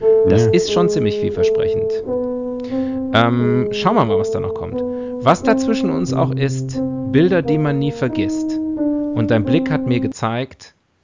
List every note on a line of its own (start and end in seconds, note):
0.00 0.66 A3
0.66 1.34 G#3
1.35 2.03 A3
2.06 2.70 B3
2.70 3.37 C4
3.38 4.05 G#3
4.05 4.71 A3
4.71 5.38 B3
5.42 6.06 C4
6.06 6.74 C3
6.74 7.41 C4
7.44 8.08 A#3
8.08 8.75 D#4
8.76 9.44 D4
9.44 10.11 C4